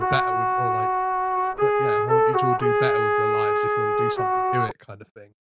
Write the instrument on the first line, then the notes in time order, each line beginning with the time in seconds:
trombone
0.00 F#4
1.58 G#4
2.08 A4
2.33 F#4
2.61 G#4
4.16 F#4